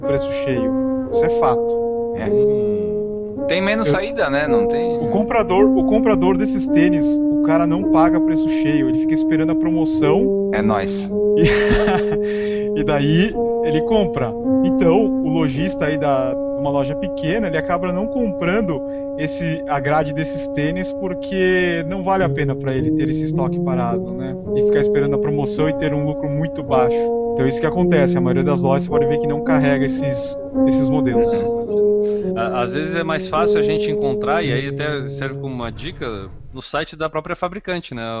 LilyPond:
\new Staff \with { instrumentName = "tuba" } { \time 4/4 \tempo 4 = 54 cis'8 c'8 ais4 gis4 cis'4 | ais4 c'4 d'4 dis'4~ | dis'4 g4 gis2 | ais4 c'4 cis'2~ |
cis'1 | cis8 dis8 f8 fis8 gis4 cis'4 | ais4 f4 ais8 c'8 cis'8 c'8 | ais8 gis8 fis4 gis4 cis4 | }